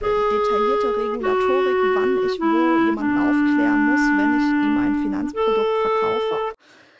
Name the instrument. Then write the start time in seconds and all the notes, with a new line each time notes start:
clarinet
0.01 G#4
1.20 F#4
2.37 E4
2.97 D4
5.33 A4